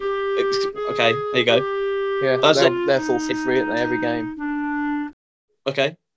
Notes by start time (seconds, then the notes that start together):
0.00 G4
0.73 G#4
1.47 G4
2.56 F4
2.93 D#4
4.36 D4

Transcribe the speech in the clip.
knows. Okay, there you go. Yeah, That's they're, it. they're four three three, aren't they? Every game. Okay,